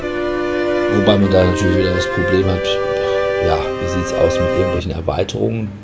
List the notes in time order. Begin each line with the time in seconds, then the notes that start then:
0.00 D4 F4 B4 D5
1.21 D#4 G4 C5
1.79 F4
2.41 G4 B4 D5
3.61 C4 C5 D#5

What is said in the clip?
Wobei man da natürlich wieder das Problem hat, ja, wie sieht es aus mit irgendwelchen Erweiterungen?